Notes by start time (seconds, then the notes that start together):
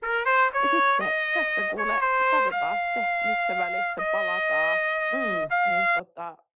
0.02 A#4
0.25 C5
0.53 C#5
1.00 D#5
1.77 C#5
2.00 C5
2.51 F5
3.98 D#5
5.50 F5